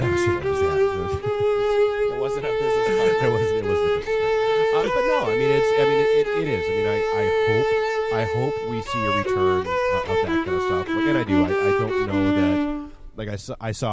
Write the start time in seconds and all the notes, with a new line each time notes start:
0.01 F4
0.41 G4
1.21 G#4
2.41 A4
3.62 G#4
4.05 A4
4.86 B4
5.24 A4
6.24 G#4
6.44 A4
8.86 C#5
9.25 F#4
9.65 B4
10.07 A4
10.27 E4
10.46 F#4
10.87 E4
11.28 D4
11.47 G4
11.88 F#4
12.09 D4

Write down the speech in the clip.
That was yeah, that was yeah. That was, It wasn't a business card. it wasn't it wasn't a business card uh, but no i mean it's i mean it, it, it is i mean i i hope i hope we see a return uh, of that kind of stuff like and i do i i don't know that like I saw, I saw